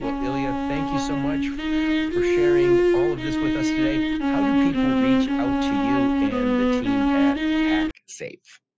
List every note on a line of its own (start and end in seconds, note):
0.00 1.58 C#4
1.58 2.11 D#4
2.11 3.16 F4
3.16 4.20 D#4
4.20 4.73 C#4
4.73 5.26 C4
5.27 6.30 C#4
6.30 6.83 B3
6.84 7.35 C#4
7.35 7.88 D#4